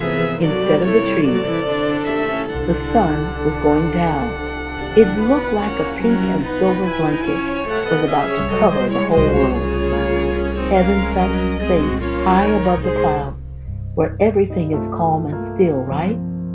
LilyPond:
<<
  \new Staff \with { instrumentName = "violin" } { \time 4/4 \tempo 4 = 145 e''4 d''4 cis''4 d''4~ | d''4 e''4 fis''2~ | fis''1~ | fis''1~ |
fis''8 gis''2 fis''4 e''8~ | e''8 dis''4 cis''8 dis''8 cis''4.~ | cis''2 f''4 dis''4~ | dis''4 cis''2 c''4 | }
  \new Staff \with { instrumentName = "violin" } { \time 4/4 gis'4 a'2.~ | a'1~ | a'1~ | a'8 b'4 cis''4 ais'4 b'8~ |
b'4. cis''4. dis''4 | cis''4 c''8 cis''8 c''4 gis'4~ | gis'2 ais'2 | gis'8 fis'8 f'4 ais'4 gis'4 | }
  \new Staff \with { instrumentName = "viola" } { \time 4/4 b4 fis'4 e'4 fis'8 e'8 | d'4. cis'8 d'2~ | d'1~ | d'4. cis'2 dis'8~ |
dis'8 e'2 a'4 gis'8~ | gis'8 a'8 gis'16 fis'16 e'8 fis'4 f'4~ | f'4. dis'8 cis'2 | c'4 cis'4 dis'2 | }
  \new Staff \with { instrumentName = "cello" } { \time 4/4 e4 fis8 g8 a8 g8 fis8 e8 | d4 a4 d2~ | d2.~ d8 d'8~ | d'8 b4 ais4 fis4 b8~ |
b8 e'8 dis'8 cis'4 a8 b8 cis'8~ | cis'8 fis8 gis2 cis4~ | cis4 cis'8 c'8 ais8 gis8 fis4 | gis4 ais4 dis4 gis4 | }
>>